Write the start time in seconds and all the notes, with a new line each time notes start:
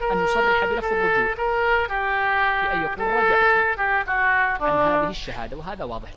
0.00 A#4
0.81 A4
1.37 A#4
1.88 G4
2.99 A4
3.77 G4
4.06 F#4
4.58 D4